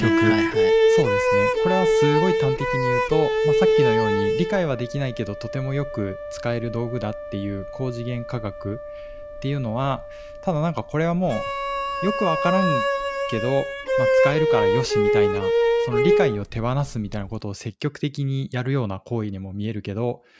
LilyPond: \new Staff \with { instrumentName = "violin" } { \time 4/4 \tempo 4 = 117 e'4 a'4 b'4 a'4~ | a'4 b'4 a'2~ | a'4 d''2.~ | d''1~ |
d''1~ | d''2 cis''2~ | cis''2. c''4 | ais'4 gis'4 ais'4 gis'4 | }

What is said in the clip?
曲はいはい。そうですね。これはすごい端的に言うと、まあ、さっきのように理解はできないけどとてもよく使える道具だっていう高次元科学っていうのは、ただなんかこれはもうよくわからんけど、まあ、使えるからよしみたいな、その理解を手放すみたいなことを積極的にやるような行為にも見えるけど、